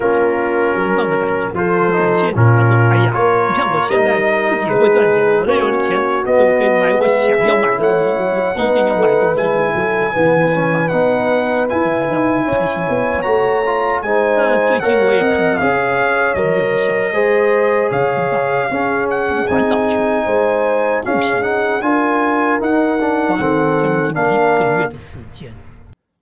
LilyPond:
<<
  \new Staff \with { instrumentName = "trumpet" } { \time 4/4 \tempo 4 = 77 ais'2 c''4 ais'4 | cis''4 dis''4 b'4 cis''4 | dis''4 e''4 fis''2 | gis''2 fis''4 gis''4~ |
gis''4 ais''4 gis''4 fis''4 | f''4 dis''2 f''4~ | f''8 fis''8 gis''2 f''8 fis''8 | gis''4 fis''2 f''4 | }
  \new Staff \with { instrumentName = "horn" } { \time 4/4 f'4 ais'4 a'4 f'4 | ais'2 gis'4 fis'4~ | fis'4 gis'4 cis''4 b'4~ | b'8 a'8 b'2. |
cis''2 c''4 cis''8 dis''8 | cis''2 c''4 cis''4 | gis'2 c''4 gis'4 | ais'2 a'4 ais'4 | }
  \new Staff \with { instrumentName = "trombone" } { \time 4/4 cis'2 f'8 dis'8 cis'4 | f'4 dis'2 cis'4 | b4. e'4. dis'4 | e'4 b8 cis'8 dis'4 e'4~ |
e'4 fis'8 f'8 dis'4 ais'4 | gis'4 ais'4 gis'2 | cis'4 dis'2 cis'8 dis'8 | f'4 dis'8 d'8 c'4 d'4 | }
  \new Staff \with { instrumentName = "tuba" } { \time 4/4 ais4 fis4 f4 ais,4 | ais4 g4 gis4 ais4 | b4 gis8 cis'8 a8 fis8 b8 a8 | gis8 fis8 e4 b4 e'8 dis'8 |
cis'8 b8 a4 gis4 ais8 c'8 | cis'4 fis4 gis4 cis4 | cis'4 c'4 gis4 cis'4 | d'4 dis'4 dis4 ais4 | }
>>